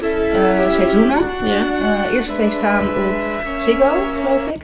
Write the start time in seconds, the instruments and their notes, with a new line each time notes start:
0.00 cello C#4, viola E4, violin A4 E5
0.57 violin G4
1.13 cello D4, viola D4, violin F#4 F#5
2.28 cello G#3, violin B4 E5
3.42 cello A#3, viola C#4, violin C#5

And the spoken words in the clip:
eh, seizoenen. Ja. Eh eerste twee staan op Ziggo, geloof ik.